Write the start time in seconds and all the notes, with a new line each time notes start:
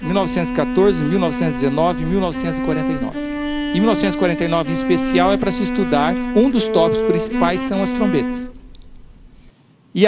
0.00 B3
2.32 C4
3.13 D4
4.64 C4
5.40 B3
6.56 A3
7.31 B3
7.53 C4
7.72 B3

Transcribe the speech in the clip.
1914, 1919 e 1949. E 1949, em especial, é para se estudar. Um dos tópicos principais são as trombetas. E